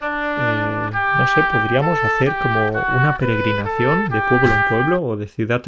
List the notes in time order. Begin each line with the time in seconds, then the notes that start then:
0.00 D4
0.92 G4
1.80 A4
2.25 G4
2.73 F#4
3.21 B4
3.64 A4
4.10 G4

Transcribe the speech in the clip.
Eh, no sé, podríamos hacer como una peregrinación de pueblo en pueblo o de ciudad